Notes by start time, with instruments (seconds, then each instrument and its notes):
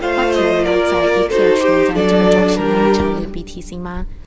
0.00 cello A3, viola F4, violin C5 F5
0.34 violin D#5
0.63 cello A#3, violin A#4 D5
1.28 cello D#4, viola F#4, violin A4 C5
1.60 viola G4, violin G4
1.93 cello F#3, viola D4, violin A4 D5
2.55 cello G3, violin G4 A#4